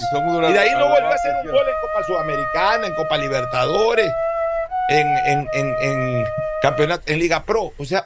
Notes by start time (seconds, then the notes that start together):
0.00 F5
1.44 D#5
3.92 E5
4.68 F#5
5.44 D#5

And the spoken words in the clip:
Y Y de ahí no volvió a hacer un gol en Copa Sudamericana, en Copa Libertadores, en, en, en, en campeonato, en Liga Pro. O sea,